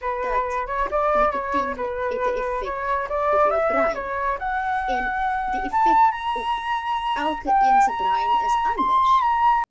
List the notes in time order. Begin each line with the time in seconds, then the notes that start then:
0.01 B4
0.66 C#5
0.91 D5
1.31 C#5
1.77 B4
2.64 C#5
3.09 D5
3.50 E5
3.94 C#5
4.39 F#5
5.71 A5
6.11 A#5
7.46 G5
7.87 A#5
8.77 C6
9.20 A#5